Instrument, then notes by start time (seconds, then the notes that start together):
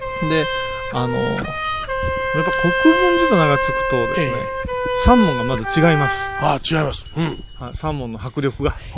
oboe
0.00 C5
0.94 A#4
1.43 D#5
1.87 C5
4.67 B4
5.62 G4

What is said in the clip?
であのやっぱ国分寺と名が付くとですね、ええ。三門がまず違います、ああ違います。うん。はい、三門の迫力が。